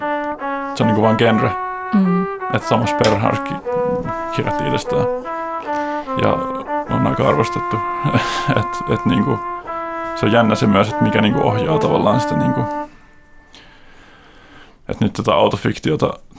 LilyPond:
\new Staff \with { instrumentName = "trombone" } { \time 4/4 \tempo 4 = 149 d'4 cis'4 d'8 e'8 fis'4~ | fis'4 g'4 fis'8 e'8 d'4 | cis'4 b4 e'4 d'4 | b4 e'4 d'4 c'4~ |
c'8 d'8 e'4 f'2~ | f'1 | e'2. d'4 | cis'8 b8 a4 d'2 | }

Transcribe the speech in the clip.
se on niinku vaan genre. Mm. Että Thomas Bernhard kirjoitti itsestään ja on aika arvostettu. et, et niinku, se on jännä se myös, että mikä niinku ohjaa tavallaan sitä, niinku, että nyt tätä autofiktiota